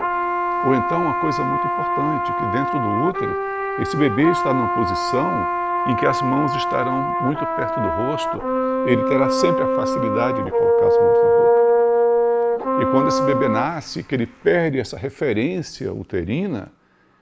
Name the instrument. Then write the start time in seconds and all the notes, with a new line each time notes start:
trombone
0.00 F4
3.14 G4
4.22 F4
7.33 E4
8.40 C4
10.49 A#3
12.63 C4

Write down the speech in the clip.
Ou então, uma coisa muito importante, que dentro do útero, esse bebê está numa posição em que as mãos estarão muito perto do rosto, ele terá sempre a facilidade de colocar as mãos na boca. E quando esse bebê nasce, que ele perde essa referência uterina,